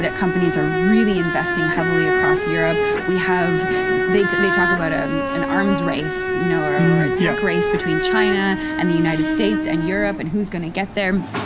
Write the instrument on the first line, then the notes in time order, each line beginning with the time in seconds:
cello
0.00 F#4
1.16 F4
1.80 F#4
2.36 G#4
2.98 F#4
4.20 F4
4.78 C#4
5.99 F#4
7.17 G#4
7.78 F#4
8.36 D#4